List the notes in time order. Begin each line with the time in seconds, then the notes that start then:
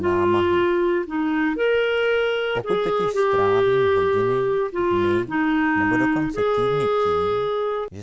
0.00 F4
1.06 D#4
1.56 A#4
2.64 G#4
3.13 G4
4.72 F4
5.27 D#4
6.33 G#4